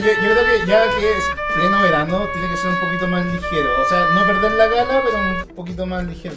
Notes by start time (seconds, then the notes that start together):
0.01 A4
0.67 B4
1.01 C#5
1.36 D5
2.07 C#5
3.41 D5
4.77 C#5